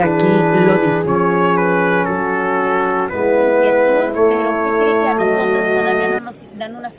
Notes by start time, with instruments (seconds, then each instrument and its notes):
0.00 tuba E3, trombone D4, horn G#4, trumpet B4
1.04 tuba F3, trombone C#4, trumpet C#5
1.57 trumpet B4
2.04 tuba F#3, horn F#4, trumpet A4
3.09 tuba G#3, trombone B3, horn E4, trumpet B4
4.13 trombone A3, tuba A3, trumpet C#5
5.17 tuba F#3, horn F#4, trumpet D#5